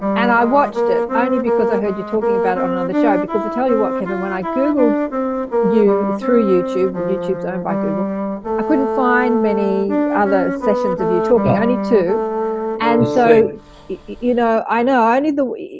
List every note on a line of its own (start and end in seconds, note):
0.00 0.35 G3
0.35 0.72 G#3
0.74 1.07 A#3
1.07 1.44 C4
1.45 1.81 A#3
1.81 2.18 G#3
2.20 2.54 A#3
2.54 2.90 C4
2.91 3.27 D4
3.27 3.64 E4
3.67 4.03 C4
4.04 4.41 F4
4.42 4.76 E4
4.76 5.10 D4
5.10 5.46 C4
5.50 5.85 A#3
5.85 6.20 G3
6.20 6.93 C4
6.93 7.66 F3
7.67 8.40 G3
8.43 9.87 A3
9.87 10.22 D4
10.22 10.59 C#4
10.60 10.96 B3
10.97 11.34 A3
11.35 12.06 G3
12.06 12.79 A3
12.80 13.53 D3